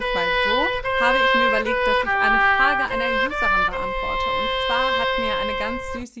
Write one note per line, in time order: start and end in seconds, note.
0.00 0.82 B4
0.83 1.65 C5
1.65 2.05 B4
2.05 2.87 G4
2.89 3.29 C5
3.29 3.71 D5
3.71 5.99 C5